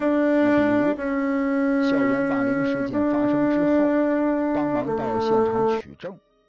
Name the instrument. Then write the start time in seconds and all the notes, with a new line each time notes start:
bassoon
0.00 D4
0.97 C#4
2.91 D4
4.86 A3